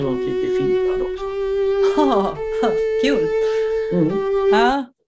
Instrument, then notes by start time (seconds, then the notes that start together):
viola
0.01 F#4
1.17 G4
2.35 A4
4.09 G4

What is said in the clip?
runt lite i Finland också. Kul! Mm. Ja,